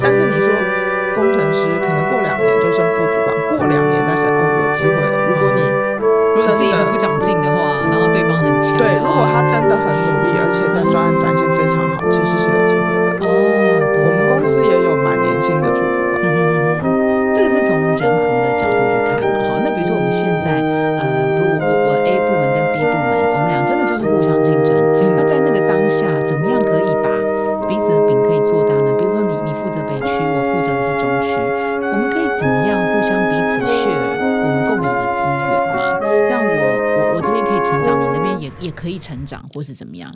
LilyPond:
<<
  \new Staff \with { instrumentName = "trumpet" } { \time 4/4 \tempo 4 = 50 d''4 e''2 d''4~ | d''4 cis''4 d''4. c''8 | ais'4 c''4 d''4 dis''8 d''8 | c''4 d''4 dis''4 f''4 |
g''2 f''2 | dis''2. c''4~ | c''4 f''4. fis''8 gis''4 | fis''4 f''4 dis''4 cis''4 | }
  \new Staff \with { instrumentName = "horn" } { \time 4/4 b'2 cis''4 a'4 | b'4 a'2 g'8 fis'8 | g'2 a'4 g'4~ | g'8 f'4. g'4 ais'4~ |
ais'8 gis'8 ais'8 g'8 c''4 ais'8 f'8 | g'2 ais'4 gis'4~ | gis'1~ | gis'4. cis''4 c''8 gis'4 | }
  \new Staff \with { instrumentName = "trombone" } { \time 4/4 g'4. fis'8 e'4 fis'4 | g'4 e'4 d'8 a8 d'4~ | d'4 c'4 a4 ais4 | c'4. ais8 dis'4 d'4 |
dis'2. d'4 | ais2 dis'2~ | dis'4 cis'2 dis'4 | cis'8 dis'8 f'8. fis'16 gis'8 dis'8 f'8 cis'8 | }
  \new Staff \with { instrumentName = "tuba" } { \time 4/4 g8 fis8 g4 a4 d4 | g4 a8 g8 fis8 e8 d4 | g8 f8 e4 f4 g4 | a4 ais4 c'4 ais8 gis8 |
g8 f8 dis4 gis4 ais4 | dis2 g4 gis4~ | gis4 cis'2 c'4 | ais8 c'8 cis'4 gis4 cis'8 ais8 | }
>>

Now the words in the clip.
但是你说工程师可能过两年就升部主管，过两年再升，哦，有机会哦。如果你如果自己很不长进的话，然后对方很强，对，如果他真的很努力，而且在专案展现非常好，其实是有机会的。哦，我们公司也有蛮年轻的出主管。嗯哼哼这个是从人和的角度去看嘛？好，那比如说我们现在，呃，比如我我我 A 部门跟 B 部门，我们俩真的就是互相竞争。那在那个当下，怎么样可以把？彼此的饼可以做大呢，比如说你你负责北区，我负责的是中区，我们可以怎么样互相彼此 share 我们共有的资源嘛？让我我我这边可以成长，你那边也也可以成长，或是怎么样？